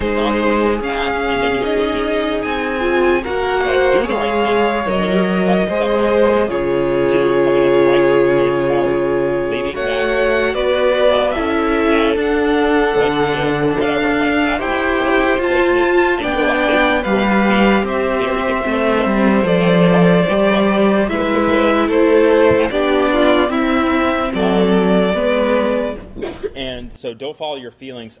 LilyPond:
<<
  \new Staff \with { instrumentName = "violin" } { \time 4/4 \tempo 4 = 74 c''4 f''4 dis''4 gis''4 | fis''4 f''4 dis''2 | cis''1 | fis''4 d''4 e''4 fis''4~ |
fis''4 f''4 g''4 a''4 | g''4 f''4 e''2 | d''2 e''4 c''4 | d''4 e''4 d''2 | }
  \new Staff \with { instrumentName = "violin" } { \time 4/4 gis'1 | ais'8 c''8 cis''2 c''4 | gis'1 | cis''4 b'4 a'2~ |
a'2 c''2 | d''4 b'4 c''2~ | c''2 b'4 a'4 | g'8 f'8 e'4 a'4 b'4 | }
  \new Staff \with { instrumentName = "viola" } { \time 4/4 dis'4 cis'4 dis'4. f'8 | fis'4 gis'4 ais'4 gis'4 | f'1 | fis'2 e'4 d'4~ |
d'2 g'4 f'4 | d'4 g'2 c'4 | a'4 g'4 e'2 | d'4 c'2 b4 | }
  \new Staff \with { instrumentName = "cello" } { \time 4/4 gis4 cis'2 c'4 | ais4 gis4 fis4 gis4 | cis1 | a4 b4 cis'4 d'4 |
d4 d'4 e'4 f'4 | b4 g4 c'4 a8 g8 | f4 g4 gis4 a4 | b4 c'4 fis4 gis4 | }
>>